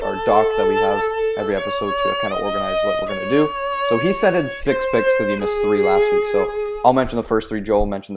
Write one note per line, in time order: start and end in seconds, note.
0.00 1.54 A4
1.56 2.31 C#5
2.31 3.08 D#5
3.08 4.62 C#5
4.66 5.39 C5
5.39 6.93 G#4